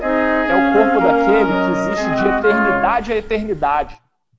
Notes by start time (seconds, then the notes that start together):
0.00 C4 D#4 G#4 D#5
0.46 C#4 F5
0.74 C4
0.99 A#3 A#4
1.26 G#3
1.45 F#3 D#5
1.96 G#3 C4 G#4
2.16 F#4
2.41 C#3 G#3 F4 C#5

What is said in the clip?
é o corpo daquele que existe de eternidade a eternidade.